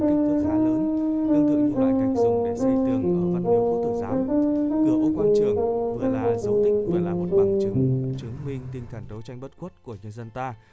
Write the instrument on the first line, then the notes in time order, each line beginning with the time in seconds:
tuba
0.00 D4
0.43 D#4
1.28 D4
1.75 C4
2.15 A#3
2.59 C4
3.02 F3
3.43 A#3
4.10 C4
4.28 D4
4.69 D#4
5.17 G#3
5.56 A#3
6.00 C4
6.21 A#3
6.42 G#3
6.86 F3
7.30 G3
7.73 C3